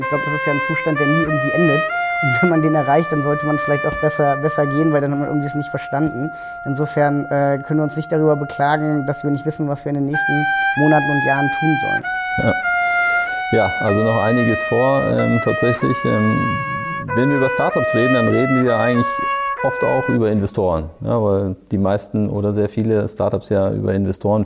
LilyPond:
\new Staff \with { instrumentName = "trumpet" } { \time 4/4 \tempo 4 = 95 c''4. d''8 dis''4 f''4 | d''1 | f''1~ | f''1 |
g''4 gis''4 g''4 fis''4 | f''4 fis''4 dis''2 | e''8 dis''8 cis''2 b'4 | dis''4 e''8 dis''8 cis''4 b'4 | }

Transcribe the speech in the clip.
Ich glaube, das ist ja ein Zustand, der nie irgendwie endet. Und wenn man den erreicht, dann sollte man vielleicht auch besser, besser gehen, weil dann hat man irgendwie es nicht verstanden. Insofern äh, können wir uns nicht darüber beklagen, dass wir nicht wissen, was wir in den nächsten Monaten und Jahren tun sollen. Ja. Ja, also noch einiges vor ähm, tatsächlich. Ähm, wenn wir über Startups reden, dann reden wir eigentlich oft auch über Investoren, ja, weil die meisten oder sehr viele Startups ja über Investoren